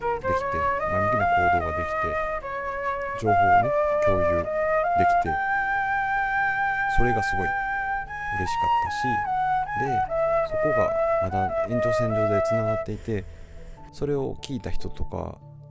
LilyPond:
\new Staff \with { instrumentName = "flute" } { \time 4/4 \tempo 4 = 149 ais'8 c''8 cis''4 dis''4 f''4 | dis''2 cis''2 | f''4 d''2 dis''4 | f''4 g''2.~ |
g''1 | gis''4 ais''4 gis''4 fis''4 | gis''8 fis''8 e''4 dis''4 e''4 | fis''8 e''8 dis''4 e''2 | }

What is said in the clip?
できて前向きな行動ができて情報をね共有できてそれがすごい嬉しかったしでそこがまだ延長線上でつながっていてそれを聞いた人とか